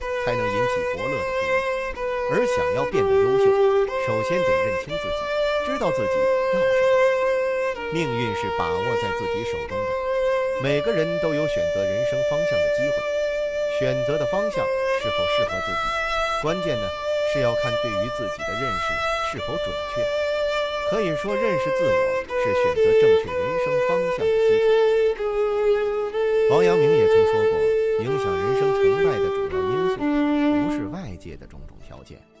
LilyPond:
\new Staff \with { instrumentName = "violin" } { \time 4/4 \tempo 4 = 62 b'4 c''4 b'4 g'4 | c''4 d''4 c''2 | ais'2 c''4 d''4~ | d''2. c''8 d''8 |
e''4 d''2 e''4 | d''2 c''4 b'8 a'8 | b'4 a'4 gis'4 a'4~ | a'4 g'4. fis'8 d'4 | }